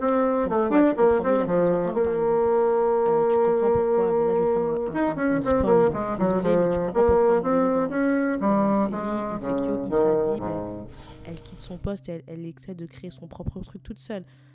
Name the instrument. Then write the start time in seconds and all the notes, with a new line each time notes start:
bassoon
0.00 C4
0.49 A3
0.69 D4
0.96 A#3
1.23 C4
1.46 F3
1.93 A#3
4.93 D#4
5.15 C#4
5.44 C4
5.65 A#3
5.93 G#3
6.18 F#3
6.42 F3
6.93 A#3
7.42 C4
7.89 C#4
8.40 G3
8.90 G#3
9.39 C#3
9.89 D#3
10.37 G#2